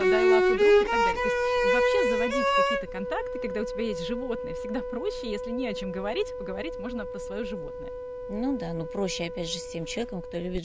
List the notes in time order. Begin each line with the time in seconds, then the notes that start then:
0.00 F#4
0.57 G#4
0.86 A#4
1.15 B4
2.30 C#5
2.84 B4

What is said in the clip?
а дай лапу друг и так далее. То есть и вообще заводить какие-то контакты, когда у тебя есть животное, всегда проще, если не о чем говорить, поговорить можно про свое животное. Ну да, ну проще, опять же, с тем человеком, кто любит